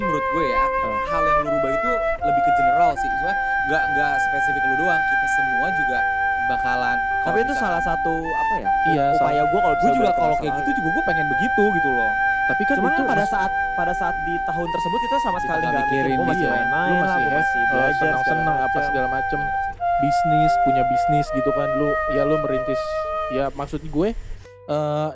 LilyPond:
\new Staff \with { instrumentName = "flute" } { \time 4/4 \tempo 4 = 82 c''4. d''8 e''4 f''4 | g''1~ | g''2.~ g''16 a''8 g''16~ | g''16 f''2 g''4.~ g''16~ |
g''1 | ais''4 gis''4 g''2~ | g''2. f''4~ | f''4 dis''2. | }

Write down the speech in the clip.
menurut gue ya, Ah. hal yang lu rubah itu lebih ke general sih. Soalnya nggak nggak spesifik lu doang, kita semua juga bakalan tapi itu salah satu apa ya Iya, upaya gue kalau gue bisa juga kalau kayak gitu juga gue pengen begitu gitu loh. Tapi kan Cuman itu kan pada mas- saat pada saat di tahun tersebut kita sama Kita sekali nggak mikirin gue masih iya, main-main lu lah, masih gue masih eh, belajar segala senang-senang apa segala macem. Bisnis punya bisnis gitu kan lu ya lu merintis ya maksudnya gue eh